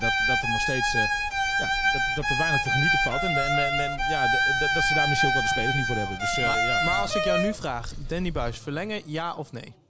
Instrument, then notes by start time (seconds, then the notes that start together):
violin
0.00 G5
0.43 G#5
1.30 G5
2.22 G#5
2.65 G5
3.11 F5
3.97 G5
6.19 F5
7.10 D#5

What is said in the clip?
Dat, dat er nog steeds eh, ja, dat, dat er weinig te genieten valt. En, en, en, ja, dat- dat ze daar misschien ook wel de spelers niet voor hebben. Dus, eh, Maar- ja. Maar als ik jou nu vraag, Danny Buis, verlengen, ja of nee?